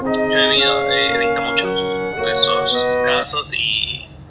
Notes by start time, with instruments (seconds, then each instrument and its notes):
0.00 tuba C4, trombone D#4, horn G#4, trumpet D#5
0.54 tuba C#4, trombone C#4, trumpet F5
1.09 tuba A#3, horn A#4
1.61 tuba F#3, trumpet F#5
2.16 tuba A#3, trombone F#4, horn C#5
2.69 tuba B3, horn B4, trumpet D#5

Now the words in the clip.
yo he, he visto muchos de esos casos y,